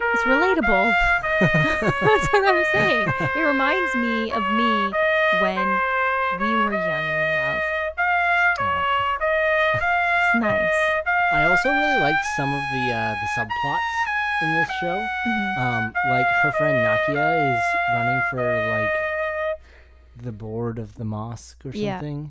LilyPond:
\new Staff \with { instrumentName = "trumpet" } { \time 4/4 \tempo 4 = 98 ais'4 f''4 dis''4 cis''4 | dis''4 c''2 cis''4 | dis''4 c''4. cis''8 dis''4~ | dis''4 f''4 cis''4 dis''4 |
f''4 dis''4 f''4 g''4 | gis''2 ais''4 gis''4 | fis''2 f''4 dis''4 | f''2 dis''2 | }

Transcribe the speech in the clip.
It's relatable. That's what I'm saying. It reminds me of me when we were young and in love. Aw. It's nice. I also really liked some of the uh, the subplots in this show. Mm-hmm. Um, like her friend Nakia is running for like the board of the mosque or something.